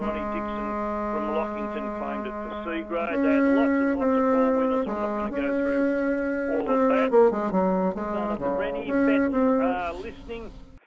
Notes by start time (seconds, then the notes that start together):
0.00 G#3
3.08 C#4
3.98 C4
4.85 G#3
5.29 C#4
6.66 C4
7.10 A#3
7.31 G#3
7.51 F#3
7.94 G#3
8.37 C#3
8.86 C#4
9.30 C4